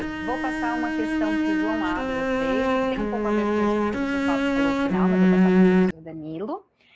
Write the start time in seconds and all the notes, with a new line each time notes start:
0.00 D#4
1.96 C4
2.96 G#3
3.93 C#4
4.90 F#3